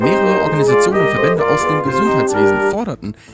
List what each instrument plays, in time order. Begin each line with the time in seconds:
0.00 tuba C4, trombone D#4, horn G4, trumpet C5
0.23 tuba A#3
0.47 tuba G#3, horn G#4
0.67 trombone F4, trumpet D5
0.91 tuba G3, trombone G4, horn A#4, trumpet D#5
1.15 tuba A3, horn C5
1.36 tuba A#3, trombone F4, horn A#4, trumpet D5
1.60 tuba B3, horn G#4
1.84 tuba C4, horn G4, trumpet C5
2.05 trombone D#4
2.28 tuba G3, trombone D4, trumpet A#4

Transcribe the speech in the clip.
Mehrere Organisationen und Verbände aus dem Gesundheitswesen forderten